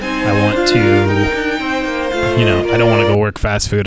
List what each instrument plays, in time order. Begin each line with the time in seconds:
0.00 cello C4, viola D#4, violin C5 G#5
0.52 cello D4, viola F4, violin F5
0.78 violin A#4
1.05 cello D#4, viola D#4, violin G5
1.33 cello D4
1.59 cello C4, violin C5
1.84 cello A#3
2.09 cello A3, viola F4, violin F5
2.37 violin D#5
2.62 cello A#3, violin A#4 D5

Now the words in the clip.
I want to you know, I don't want to go work fast food.